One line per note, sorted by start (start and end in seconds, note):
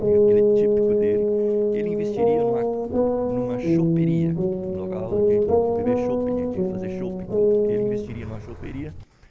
0.00 2.16 G#3
2.16 2.89 A#3
2.92 3.63 B3
3.63 4.36 E3
4.36 5.09 F#3
5.10 5.47 G#3
5.48 5.83 A#3
5.83 6.55 B3
6.55 7.28 F#3
7.30 8.04 G#3